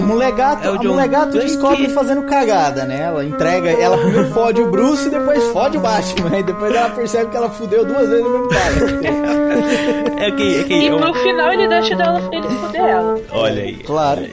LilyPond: \new Staff \with { instrumentName = "bassoon" } { \time 4/4 \tempo 4 = 146 gis2 cis'2~ | cis'1 | c'4 ais4 c'8 gis8 ais8 c'8 | cis'8 c'8 ais8 gis8 fis4 gis4~ |
gis2. cis'4 | b4 cis'4 d'2~ | d'4 cis'4 d'4 b4 | a4 fis4 gis4 a4 | }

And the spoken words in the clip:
mulher gato, é o a John mulher gato Blake. descobre fazendo cagada, né? Ela entrega, ela primeiro fode o Bruce e depois fode o Batman. E depois ela percebe que ela fudeu duas vezes o mesmo cara. É quem, é quem. E é o- pro final ele deixa dela, ele fuder ela. Olha aí. Claro,